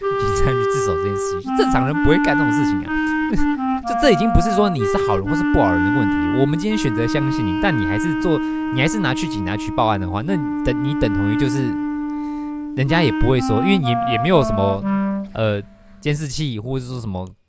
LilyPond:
\new Staff \with { instrumentName = "clarinet" } { \time 4/4 \tempo 4 = 126 g'2. c'4 | d'2 dis'4 d'8 c'8 | ais2 g'4 d'4~ | d'2 dis'2~ |
dis'1~ | dis'4. d'2~ d'8~ | d'2. dis'4 | c'4 ais4 a4 g4 | }